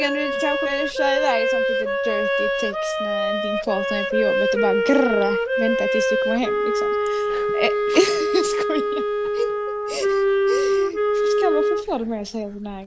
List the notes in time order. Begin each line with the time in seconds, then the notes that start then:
0.00 C#5
0.95 C5
1.85 C#5
2.72 D#5
3.65 C#5
4.11 C5
4.55 A#4
5.46 C5
6.41 G#4
10.00 G4
10.93 G#4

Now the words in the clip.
kan du kanske köra iväg sånt lite dirty text när din partner är på jobbet och bara grrr, vänta tills du kommer hem liksom. Eh, Jag skojar. Pascal, varför får du mig att säga såna här